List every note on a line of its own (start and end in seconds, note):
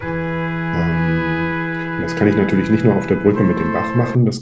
0.00 3.32 E3
0.00 4.15 E4
0.00 3.34 G#4
0.00 3.32 B4
3.32 4.15 A3
3.32 4.15 A4
3.32 4.15 C5